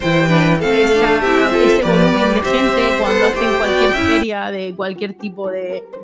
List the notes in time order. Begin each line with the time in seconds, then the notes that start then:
0.00 E3 E4 C5 G5
0.28 D4 B4
0.59 A3 C4 A4 F5
0.93 D4
1.19 C4 G4 E5
1.26 E4
1.50 F4 A4
1.81 F3 G4 B4 D5
2.12 G3
2.43 C4 C5 E5
3.02 B3 A4 F#5
3.34 A3 G4 G5
3.61 B3 F#4 D5
3.93 C#4 E4 E5